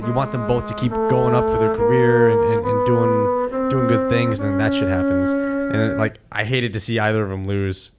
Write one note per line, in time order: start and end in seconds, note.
0.00 0.87 G#3
0.89 1.76 A3
1.77 2.62 A#3
2.62 3.49 B3
3.50 4.37 C4
4.37 6.08 C#4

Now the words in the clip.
You want them both to keep going up for their career and, and, and doing doing good things. Then that shit happens. And it, like I hated to see either of them lose.